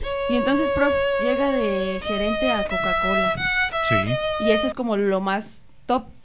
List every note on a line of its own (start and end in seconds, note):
0.03 2.01 C#5
2.01 2.68 D#5
2.69 3.36 E5
3.36 3.70 F#5
3.71 4.05 E5
4.06 4.72 D#5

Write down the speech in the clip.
Y entonces, prof, llega de gerente a Coca-Cola. Sí. Y eso es como lo más top